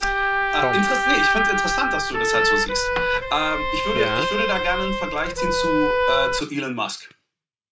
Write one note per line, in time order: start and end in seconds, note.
0.00 2.13 G4
2.13 2.66 A4
2.68 3.20 B4
3.20 5.35 C5
5.36 6.41 B4